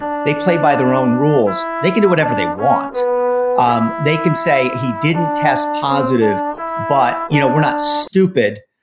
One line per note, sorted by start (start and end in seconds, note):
0.00 1.46 D4
1.46 2.19 E4
2.21 2.57 D4
2.58 2.92 C#4
2.92 3.66 B3
3.67 5.13 E4
5.13 5.86 D4
5.87 6.20 C4
6.20 6.56 D4
6.57 7.30 E4
7.32 8.05 D4